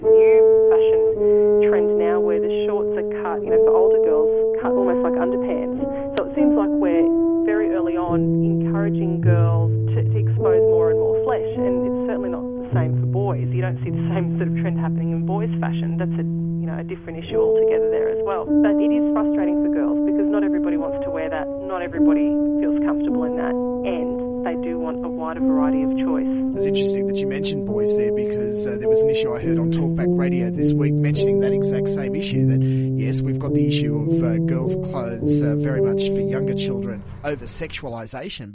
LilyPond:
\new Staff \with { instrumentName = "tuba" } { \time 4/4 \tempo 4 = 52 a4 gis2 a4 | b4 cis'8 d'8 e'4 e4 | a,4 a4 b4 b,4 | e2. a4 |
d'2 cis'4 d'4 | b2 c'4 g4 | gis4 a8 e8 f8 d8 g4 | c4 d8 e8 fis8 d8 g4 | }